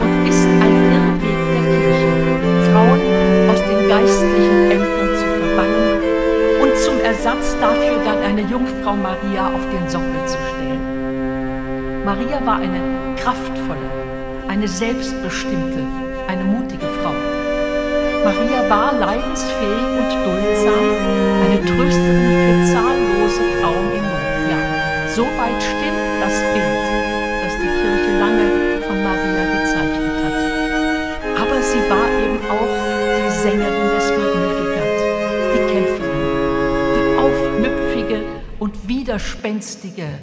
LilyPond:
<<
  \new Staff \with { instrumentName = "violin" } { \time 4/4 \tempo 4 = 50 g'4 c''4 d''2 | e''8 d''8 c''4 d''4 e''4~ | e''1~ | e''2 d''2 |
dis''2 gis''2 | g''4 gis''2. | g''4 fis''4 gis''4 fis''4 | f''8 dis''4. cis''2 | }
  \new Staff \with { instrumentName = "violin" } { \time 4/4 d'4 g'4 a'4 b'4~ | b'4 a'4 g'2~ | g'1~ | g'1~ |
g'4 gis'8 ais'8 c''4 cis''4~ | cis''4 c''2 ais'4~ | ais'2 gis'4 c''4 | cis''4 c''4 gis'2 | }
  \new Staff \with { instrumentName = "viola" } { \time 4/4 b4 c'2 g'8 f'8 | e'2 d'4 c'4~ | c'1~ | c'2 d'2 |
c'2 f'2 | dis'2. f'4 | dis'2. gis'4~ | gis'4. fis'8 e'2 | }
  \new Staff \with { instrumentName = "cello" } { \time 4/4 f4 e4 f8 fis8 g4 | gis4 a4 b4 c'4~ | c'4 c2. | c'2 b2 |
c'4 gis8 g8 f4 ais4 | dis4 gis2 d'4 | dis'2 c'4 gis4 | cis'4 gis4 cis2 | }
>>